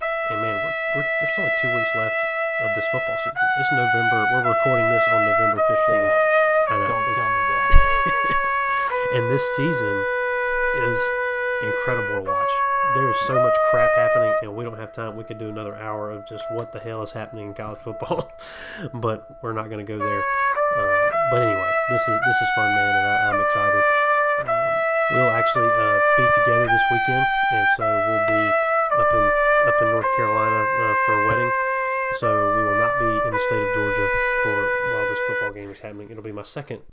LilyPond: \new Staff \with { instrumentName = "trumpet" } { \time 4/4 \tempo 4 = 54 e''2. fis''4 | e''4 dis''4 cis''2 | b'2. cis''4 | dis''4 e''2.~ |
e''2 cis''8 d''8 e''4 | fis''4 d''4 e''4 d''4 | g''4 e''4 d''4 c''4~ | c''4 d''4 b'2 | }